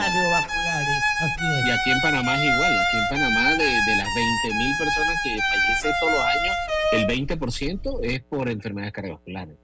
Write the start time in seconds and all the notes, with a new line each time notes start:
0.00 A5
0.48 G#5
1.37 F#5
2.23 F5
3.15 G5
3.58 G#5
4.04 A#5
4.49 G#5
5.37 G5
5.83 F5
6.67 D#5